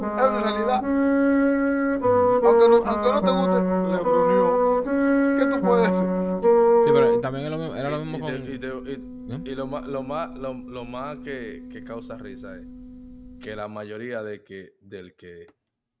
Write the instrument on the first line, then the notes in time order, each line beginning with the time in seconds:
bassoon
0.00 G#3
0.79 C#4
2.00 B3
2.40 A#3
2.84 G#3
3.20 F#3
4.02 B3
4.84 C#4
5.61 F#3
6.41 A#3
7.21 B3